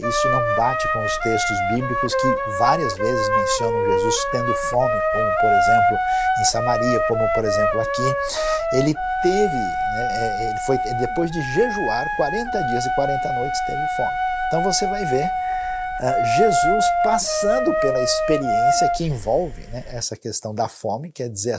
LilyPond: \new Staff \with { instrumentName = "flute" } { \time 4/4 \tempo 4 = 101 d''4 dis''4 f''4 cis''8 c''8 | cis''4 c''4 ais'4 cis''4 | dis''4 f''4 fis''4 dis''4 | e''8 dis''8 cis''4 dis''8 e''8 fis''4~ |
fis''2. gis''4~ | gis''4 fis''2.~ | fis''2. f''4~ | f''4 dis''2 f''4 | }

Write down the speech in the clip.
Isso não bate com os textos bíblicos que várias vezes mencionam Jesus tendo fome, como por exemplo em Samaria, como por exemplo aqui ele teve, né, é, ele foi depois de jejuar 40 dias e 40 noites teve fome. Então você vai ver uh, Jesus passando pela experiência que envolve né, essa questão da fome, quer dizer, a